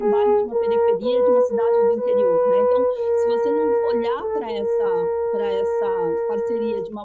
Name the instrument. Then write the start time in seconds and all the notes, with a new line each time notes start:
horn
0.00 G#4
0.51 A#4
1.01 B4
1.49 A#4
1.97 B4
2.96 A#4
4.20 A4
4.46 A#4